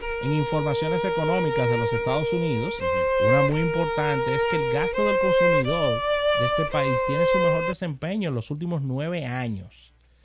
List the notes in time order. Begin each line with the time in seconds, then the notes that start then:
0.00 A#4
2.80 C5
3.52 A#4
4.93 C5
5.64 D5
6.71 C5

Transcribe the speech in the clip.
en informaciones económicas de los Estados Unidos, una muy importante es que el gasto del consumidor de este país tiene su mejor desempeño en los últimos nueve años.